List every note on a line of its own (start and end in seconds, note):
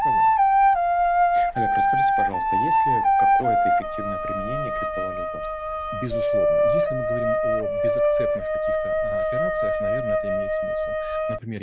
0.00 0.37 A5
0.37 0.75 G5
0.75 1.51 F5
1.54 2.30 G5
2.32 3.03 A5
3.03 3.41 G5
3.43 3.80 F5
3.80 6.08 D#5
6.09 6.85 D5
6.85 7.61 D#5
7.62 8.37 D5
8.37 11.39 D#5